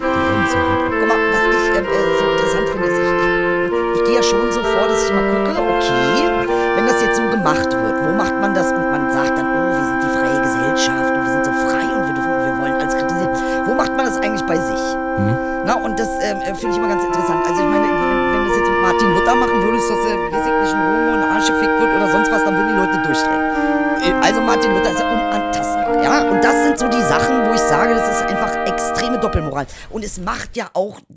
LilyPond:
<<
  \new Staff \with { instrumentName = "flute" } { \time 4/4 \tempo 4 = 65 c''1 | d''4 e''4 f''4 g''4~ | g''1~ | g''1~ |
g''2 a''2 | ais''2 g''2~ | g''2. f''4~ | f''4 dis''2. | }
  \new Staff \with { instrumentName = "oboe" } { \time 4/4 g'4 a'4 ais'4 a'4 | ais'2 c''4 d''4 | c''1~ | c''1~ |
c''2. d''4~ | d''2 ais'2~ | ais'2 c''2 | ais'8 gis'8 g'2. | }
  \new Staff \with { instrumentName = "clarinet" } { \time 4/4 e'4. f'8 g'4 f'4~ | f'4 g'4 f'2 | e'1~ | e'1~ |
e'2 f'2~ | f'2 dis'2~ | dis'1 | d'4 ais2. | }
  \new Staff \with { instrumentName = "bassoon" } { \time 4/4 c'8 b8 a4 e4 f4 | ais4 a8 g8 a4 ais4 | c'1~ | c'1~ |
c'2 f'8 e'8 d'8 c'8 | ais2 dis2~ | dis4 dis'8 d'8 c'8 ais8 gis4 | ais4 dis2. | }
>>